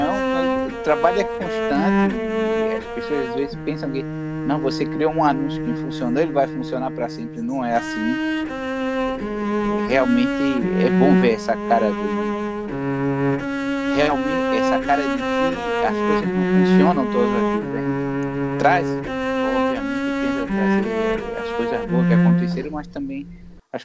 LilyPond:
\new Staff \with { instrumentName = "cello" } { \time 4/4 \tempo 4 = 85 c'4 ais4 a8 g8 a4 | ais4 dis2.~ | dis2. dis'4 | c'4 gis4 cis'4 fis4 |
gis2 cis4 cis'4 | c'4 cis'8 c'8 ais8 gis8 fis4 | gis4 cis2 c'4 | cis'4 g8 a8 ais4 f4 | }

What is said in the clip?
é um, o trabalho é constante e as pessoas às vezes pensam que não, você criou um anúncio que funcionou, ele vai funcionar para sempre. Não é assim. É, realmente é bom ver essa cara de realmente essa cara de que as coisas não funcionam todas as vezes. A gente traz, obviamente, tenta trazer é, as coisas boas que aconteceram, mas também as